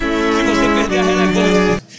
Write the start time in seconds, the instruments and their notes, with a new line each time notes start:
0.00 cello A3, viola C#4, violin E4 E5
0.44 cello G#3
0.88 cello F#3, viola D4, violin F#4 D5
1.33 violin G#4